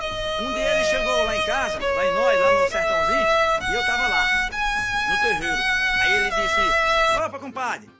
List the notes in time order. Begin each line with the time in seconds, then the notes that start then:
0.00 D#5
1.80 C#5
2.70 E5
3.60 F#5
4.51 G#5
5.41 F#5
6.30 E5